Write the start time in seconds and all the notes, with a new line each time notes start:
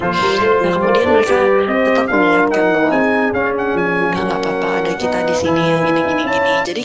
0.00 F3 F4 A4 C5
0.19 G3 A#4
0.39 A3 C5
0.59 F3
0.81 A#3 D5
1.03 A3 D4
1.25 G3 G4 B4
1.67 C4 C5 D#5
2.07 D4 F4 A#4 F5
2.49 D#4 F#5
2.90 C4 G#4 G#5
3.32 C#4 F5
3.57 F#5
3.74 F3 G#5
4.15 F#3 A#4 F#5
4.99 B3 D#4 B4
5.41 E3 E4 G#5
5.83 E4
6.05 D#4
6.23 C#4 C#5 A5